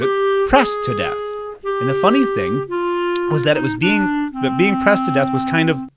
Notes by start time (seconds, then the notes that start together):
0.00 G4
0.50 G#4
1.63 G4
2.68 F4
3.51 D#4
3.78 D4
4.31 C4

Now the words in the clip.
it, pressed to death. And the funny thing was that it was being that being pressed to death was kind of